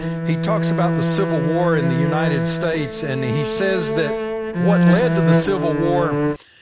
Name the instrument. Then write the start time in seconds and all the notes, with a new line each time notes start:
cello
0.00 E3
2.74 A3
4.54 F3
5.00 E3
5.45 D3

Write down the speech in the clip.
he talks about the Civil War in the United States, and he says that what led to the Civil War